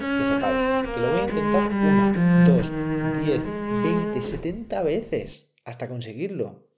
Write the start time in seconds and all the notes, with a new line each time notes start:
0.00 C#4
0.41 C4
0.84 A#3
1.30 G#3
1.70 G3
2.15 F3
2.61 D#3
3.44 G#3